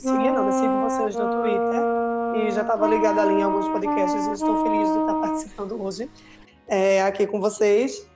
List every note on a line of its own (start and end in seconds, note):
0.00 1.09 C4
1.10 2.74 A#3
2.76 3.81 D#4
3.81 4.36 D4
4.36 5.45 D#4